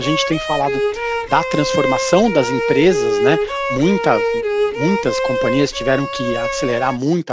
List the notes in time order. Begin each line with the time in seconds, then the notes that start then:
0.00 C#5
0.32 D#5
0.65 G#4
0.94 A#4
1.28 C5
2.23 A#4
2.89 G#4
3.47 C#5
3.81 A#4
4.42 G#4
4.74 A#4
5.05 C5
5.72 C#5